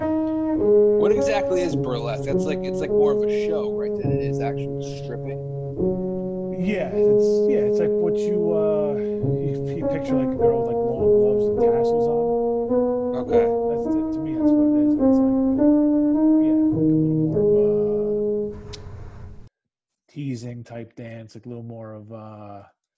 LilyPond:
\new Staff \with { instrumentName = "tuba" } { \time 4/4 \tempo 4 = 104 dis'4 gis4 cis'4 cis4 | fis4 gis2 cis4~ | cis2 fis2 | gis1 |
cis4 cis'8 c'8 ais4 gis4 | ais2 b4 ais4 | dis'4 d'4 c'4 d'4 | dis'4 dis4 gis2 | }